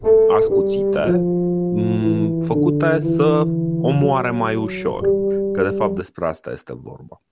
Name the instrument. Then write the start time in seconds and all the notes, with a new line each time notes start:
tuba
0.03 A3
0.50 G3
1.04 F3
2.00 E3
2.52 D3
3.01 E3
3.99 F#3
5.00 G3